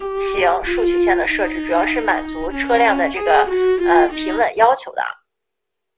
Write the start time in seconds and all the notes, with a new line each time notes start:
0.00 G4
0.66 F4
1.25 D#4
2.50 C#4
3.15 G#4
3.47 F#4
3.78 F4
4.11 D#4